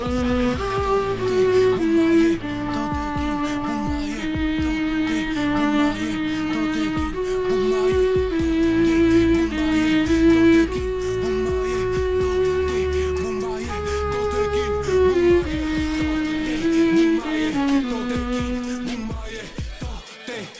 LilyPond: \new Staff \with { instrumentName = "viola" } { \time 4/4 \tempo 4 = 101 b4 g'4 fis'4 e'4 | d'2. dis'4~ | dis'4 d'4 dis'2 | fis'2 e'2 |
dis'4 e'4 fis'2~ | fis'2. gis'4~ | gis'4 fis'8 f'8 dis'2 | e'4 dis'8 cis'8 b2 | }